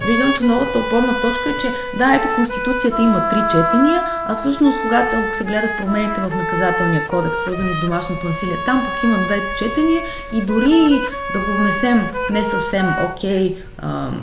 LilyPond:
\new Staff \with { instrumentName = "oboe" } { \time 4/4 \tempo 4 = 146 cis''4 b'2.~ | b'4 a'4 b'4 e'4~ | e'2.~ e'16 a'8.~ | a'4~ a'16 gis'4 e'4 a'8.~ |
a'4~ a'16 ais'4 dis''4 cis''8.~ | cis''1~ | cis''4. b'8 a'8 b'8 cis''4~ | cis''4. b'8 ais'4 fis'4 | }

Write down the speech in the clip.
виждам, че новата опорна точка е, че да, ето Конституцията има три четения, а всъщност когато се гледат промените в наказателния кодекс, свързани с домашното насилие, там пък има две четения и дори да го внесем не съвсем окей а,